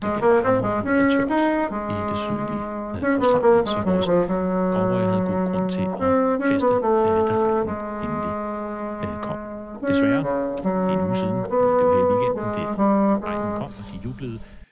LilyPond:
\new Staff \with { instrumentName = "bassoon" } { \time 4/4 \tempo 4 = 141 gis8 ais8 c'8 gis8 cis'4 dis'4 | gis2. cis'8 b8 | ais8 gis8 fis8 f8 fis2~ | fis2 c'4 cis'8 b8 |
a2 gis2~ | gis2. cis'4 | cis4 fis2 b4~ | b4 gis4 g4 gis4 | }